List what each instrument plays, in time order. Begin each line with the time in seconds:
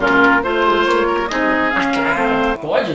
0.00 bassoon A#3, clarinet C#4, oboe F4, flute A#4
0.42 bassoon A3, clarinet F4, flute C5, oboe C5
0.85 bassoon A#3, flute C#5
1.07 oboe A#4
1.27 bassoon C4, clarinet D#4, oboe G#4, flute D#5
1.70 bassoon C#4, clarinet C#4, flute F5
1.94 oboe A#4
2.14 bassoon A3, clarinet C4, oboe C5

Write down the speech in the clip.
cantar. No. Ah, claro. Pode?